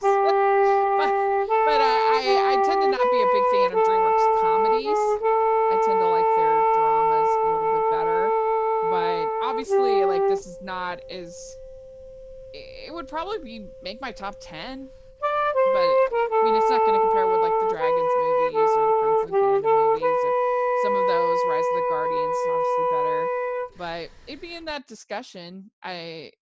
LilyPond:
\new Staff \with { instrumentName = "saxophone" } { \time 4/4 \tempo 4 = 81 g'2 a'4 g'4 | b'4 a'4. gis'8 a'4~ | a'1~ | a'4 g'4 c''2~ |
c''1~ | c''8 d''8 c''8. ais'16 a'2 | b'4 a'4 g'8 a'8 b'4~ | b'1 | }